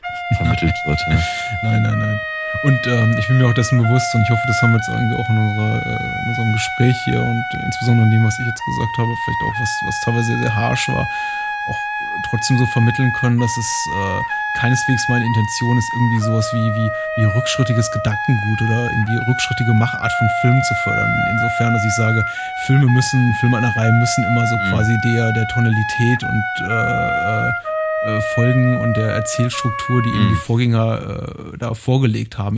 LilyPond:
\new Staff \with { instrumentName = "trumpet" } { \time 4/4 \tempo 4 = 63 f''2 dis''2 | f''4 fis''2.~ | fis''4 ais''4 gis''2~ | gis''2 ais''4 gis''4 |
ais''4 dis''2 gis''4 | fis''4 f''2~ f''8 fis''8 | gis''4 f''4 fis''4 gis''8 fis''8 | f''4 dis''2 cis''4 | }